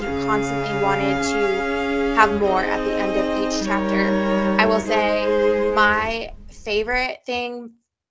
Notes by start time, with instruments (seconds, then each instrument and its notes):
0.00 viola C#4, violin G#4 F5
0.07 cello C#3
1.21 cello C#4
2.42 cello C4, viola D#4, violin D#5
3.59 cello G3, violin A#4 C#5
4.84 cello G#3, violin G#4 C5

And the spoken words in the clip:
You constantly wanted to have more at the end of each chapter. I will say my favorite thing